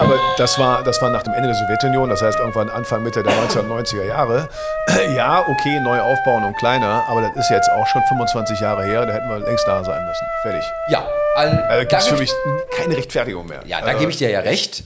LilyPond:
\new Staff \with { instrumentName = "flute" } { \time 4/4 \tempo 4 = 147 c''4 cis''4 dis''4 f''4~ | f''4 dis''4 cis''2~ | cis''2. dis''4~ | dis''4 gis''4 g''2 |
a''2 f''4 g''4 | f''8 e''2~ e''8 d''4 | e''2. d''4 | e''4 d''4 c''4 b'4 | }